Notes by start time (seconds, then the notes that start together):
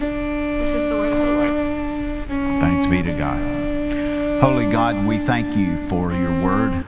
0.00 D4
2.28 C#4
3.06 D4
6.08 C4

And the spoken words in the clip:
This is the word of the Lord. Thanks be to God. Holy God, we thank you for your word.